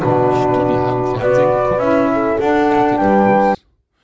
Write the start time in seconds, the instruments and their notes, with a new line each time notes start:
0.00 double bass B2, saxophone D4, horn F#4, flute B4
1.19 double bass B3, saxophone F#4, horn B4, flute D5
1.77 double bass C#4, saxophone E4, flute E5
2.12 horn A4
2.39 saxophone D4, double bass D4, flute F#5
2.96 double bass G3, horn B4, flute G5